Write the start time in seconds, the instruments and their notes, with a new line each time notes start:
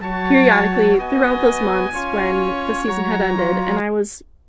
0.00 cello F#3, trombone F#4, oboe C#5 A5
0.96 cello B3, oboe D#5 G#5
1.93 cello C#4, trombone F4, oboe C#5
2.86 cello F#3, trombone F#4, oboe A#5
3.36 trombone F4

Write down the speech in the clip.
periodically throughout those months when the season had ended and I was